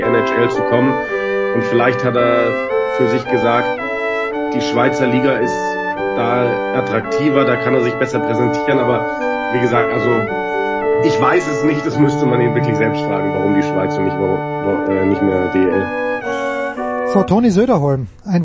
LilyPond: <<
  \new Staff \with { instrumentName = "trumpet" } { \time 4/4 \tempo 4 = 111 c''4 d''2. | e''4 fis''4 g''4 e''4 | fis''2 a''4 g''4~ | g''4 e''2 fis''4~ |
fis''4 g''4 e''4 fis''4 | e''2 fis''2~ | fis''2.~ fis''8 e''8 | fis''4 gis''4 fis''4 d''4 | }
  \new Staff \with { instrumentName = "horn" } { \time 4/4 g'4. a'8 b'2 | c''2 b'4 a'4~ | a'2. b'4~ | b'4 a'2.~ |
a'4 b'4 a'2~ | a'1~ | a'1~ | a'4 b'4 cis''4 b'4 | }
  \new Staff \with { instrumentName = "trombone" } { \time 4/4 e'4 d'4 g'2~ | g'4 a'4 d'4 e'4 | d'1~ | d'4 cis'2 d'4~ |
d'2 cis'4 d'4~ | d'4 cis'4 d'2~ | d'1~ | d'2 cis'4 fis'4 | }
  \new Staff \with { instrumentName = "tuba" } { \time 4/4 c'4 b4 g2 | c'4 a4 b4 cis'4 | d'2 fis4 g4~ | g4 a2 d'4 |
cis'4 b4 a8 g8 fis8 g8 | a2 d2~ | d2. d'4 | cis'4 b4 ais4 b4 | }
>>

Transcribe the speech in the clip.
NHL zu kommen. Und vielleicht hat er für sich gesagt, die Schweizer Liga ist da attraktiver, da kann er sich besser präsentieren. Aber wie gesagt, also ich weiß es nicht, das müsste man ihn wirklich selbst fragen, warum die Schweiz und nicht, wo, wo, äh, nicht mehr DL. So, Toni Söderholm, ein